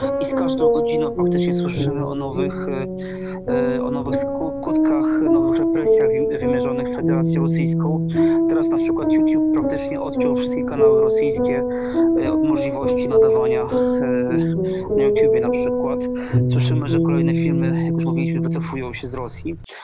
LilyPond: \new Staff \with { instrumentName = "tuba" } { \time 4/4 \tempo 4 = 103 cis'8 c'8 ais4 f4 cis4 | fis2 b4 cis'4 | dis'4 e'4 a4 b4 | e2 e'4. dis'8~ |
dis'8 cis'4 b4 a4 b8~ | b8 e'8 dis'8 cis'8 b8 a4 b8~ | b8 e8 fis8 gis8 a8 b4. | b,4 e2. | }